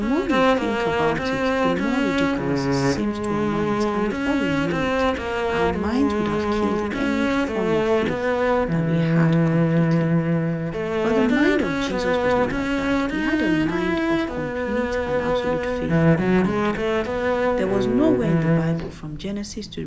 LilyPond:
\new Staff \with { instrumentName = "cello" } { \time 4/4 \tempo 4 = 102 cis'8 c'8 ais4 c'4 cis'4 | cis4 gis2 cis'4 | c'8. ais4 gis2 cis'16~ | cis'8. a4 b4 e4~ e16~ |
e2~ e16 a4 d'8 cis'16~ | cis'16 b4 cis'4 dis'4 e'8.~ | e'16 b2~ b8. e8 fis8 | gis8 a8 b4 b,4 e4 | }